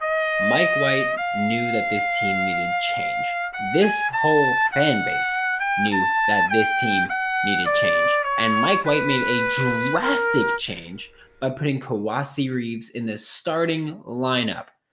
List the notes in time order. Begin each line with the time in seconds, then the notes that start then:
0.00 D#5
1.17 F5
3.52 F#5
3.81 G#5
4.12 A5
4.71 F#5
5.60 G5
5.91 A5
6.49 G5
7.09 F#5
7.65 D5
8.23 C#5
8.84 B4
10.03 A#4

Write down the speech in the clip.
Mike White knew that this team needed change. This whole fan base knew that this team needed change. And Mike White made a drastic change by putting Kowacie Reeves in the starting lineup